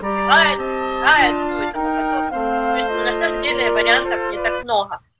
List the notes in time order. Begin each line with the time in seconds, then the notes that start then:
0.00 G3 G4 D5 A#5
0.56 C4 D#5 A5
1.14 D4 F4
1.48 F5
1.72 D#4 A#4 G5
2.30 A3 C4 C5 F5
2.88 F4 D#5
3.45 A#3 A#4 D5
4.03 F4 A4 C5
4.32 B4 D5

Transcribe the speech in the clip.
убегает, достигает, ну и тому подобное. То есть, ну, на самом деле вариантов не так много.